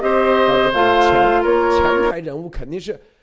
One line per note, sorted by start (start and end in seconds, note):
0.00 0.72 C4
0.00 0.71 G4
0.00 1.42 C5
0.00 0.71 D#5
0.73 1.44 A3
0.73 2.11 F4
0.73 1.44 F5
1.42 2.11 A#3
1.42 2.11 A#4
1.42 2.11 C#5